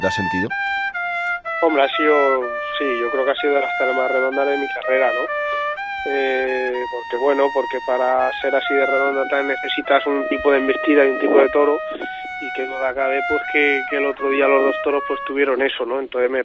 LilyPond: \new Staff \with { instrumentName = "trumpet" } { \time 4/4 \tempo 4 = 125 a''4 g''4 f''4 e''8 f''16 g''16 | e''4 d''2 f''4~ | f''4 g''4 dis''4 d''4 | g''4. gis''8 ais''2~ |
ais''4 gis''8 fis''8 f''4 fis''4~ | fis''8 e''8 dis''2.~ | dis''4 fis''2 f''4 | fis''4 dis''8 cis''8 dis''4 cis''4 | }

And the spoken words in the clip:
te has sentido? Hombre, ha sido, sí, yo creo que ha sido de las tardes más redondas de mi carrera, ¿no? Eh, porque bueno, porque para ser así de redonda necesitas un tipo de embestida y un tipo de toro y que no acabe pues que, el otro día los dos toros pues tuvieron eso, ¿no? Entonces me